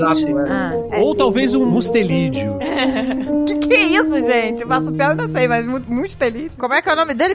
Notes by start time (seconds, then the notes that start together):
0.00 D#4
0.21 D4
0.47 C4
0.70 A#3
0.89 G#3
1.15 G3
1.40 G#3
1.64 F3
1.84 A#3
2.09 C4
2.33 C#4
2.79 C4
3.26 D4
3.73 D#4
4.19 A#3
4.65 D#3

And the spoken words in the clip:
um gato, é. Ah. Ou talvez um mustelídeo. Que que é isso, gente? Marsupial eu não sei, mas mu- muito feliz. Como é que é o nome dele?